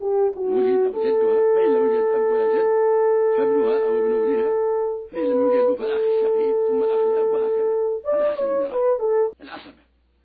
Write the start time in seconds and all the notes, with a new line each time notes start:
0.00 G4
0.35 F#4
0.93 A4
5.13 B4
5.79 A4
8.04 D5
8.36 C#5
8.71 B4
8.99 A4